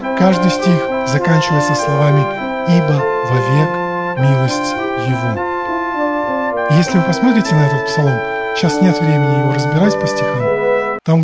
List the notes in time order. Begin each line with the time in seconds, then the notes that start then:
0.00 C4 E4 C5 G5
0.31 D4 F4
0.59 E4 G4
0.87 C4 E4
1.17 F4 A5
1.49 D4 D5
1.78 A#3 G5
2.08 G3
2.36 C4 E4 C5
2.69 A#3
2.97 A3 F4 A5
3.30 G3
3.57 F3
4.16 C4 E4 G5
4.45 D4 F4
4.75 E4 G4
5.06 C4 E4
5.34 F4 A5
5.68 E4
5.93 D4 D5
6.27 C4
6.51 A#3 G5
6.85 C4 E4 C5
7.12 A#4
7.43 C#4 A4 A5
8.05 G5
8.62 D4 F#5
9.20 D3
9.80 G3 B4 D5
10.39 G#3 B3 E5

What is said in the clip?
каждый стих заканчивается словами «ибо вовек милость Его. И если вы посмотрите на этот псалом, сейчас нет времени его разбирать по стихам, там